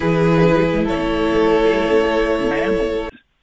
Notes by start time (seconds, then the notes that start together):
0.00 E3 E4 G#4 B4
0.84 A3 A4 C#5